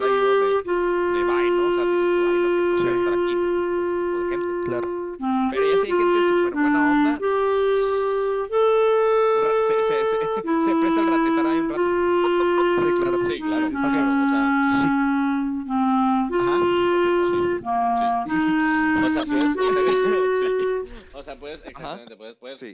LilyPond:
\new Staff \with { instrumentName = "clarinet" } { \time 4/4 \tempo 4 = 92 g'4 f'2.~ | f'1 | c'8 g'8 f'4 d'4 g'4~ | g'4 a'2. |
e'2 f'2~ | f'8 dis'8 cis'2. | c'4 f'2 ais4 | dis'4. d'8 fis'2 | }